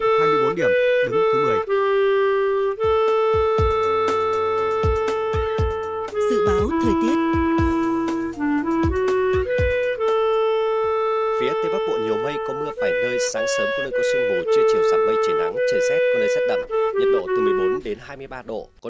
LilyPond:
\new Staff \with { instrumentName = "clarinet" } { \time 4/4 \tempo 4 = 108 a'4 b'4 a'4 g'4~ | g'4 a'2.~ | a'2. gis'4 | e'2. d'8 e'8 |
fis'4 b'4 a'2~ | a'2. b'4 | cis''4 b'4 a'2 | b'2 a'8 g'8 fis'4 | }